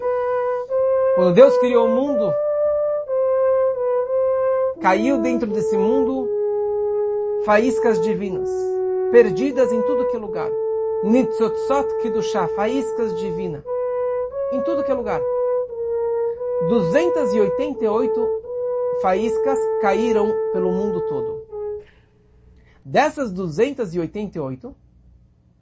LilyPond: \new Staff \with { instrumentName = "horn" } { \time 4/4 \tempo 4 = 88 b'4 c''4 b'8 c''8 d''4~ | d''8 c''4 b'8 c''4 e'4 | a'4 gis'2 a'4 | fis'2 b'4 a'4~ |
a'1 | b'4 cis''4 b'4 ais'4 | b'2 a'4 b'4 | a'2.~ a'8 gis'8 | }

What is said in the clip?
Quando Deus criou o mundo, caiu dentro desse mundo faíscas divinas, perdidas em tudo que é lugar. Nitzotzot Kiddushah, faíscas divinas, em tudo que é lugar. 288 faíscas caíram pelo mundo todo. Dessas 288,